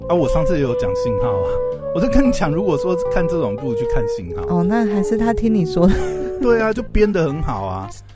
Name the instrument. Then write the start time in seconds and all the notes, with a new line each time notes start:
horn
0.00 C5
0.59 B4
1.79 C#5
2.40 B4
3.61 A#4
4.26 G#4
5.44 F#4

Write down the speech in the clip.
啊，我上次也有讲信号啊，我就跟你讲，如果说看这种，不如去看信号。哦，那还是他听你说的。对啊，就编的很好啊。